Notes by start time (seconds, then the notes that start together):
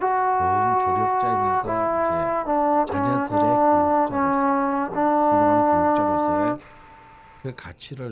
0.00 F#4
1.66 E4
2.45 D4
2.92 C#4
3.30 D4
4.09 C#4
4.94 D4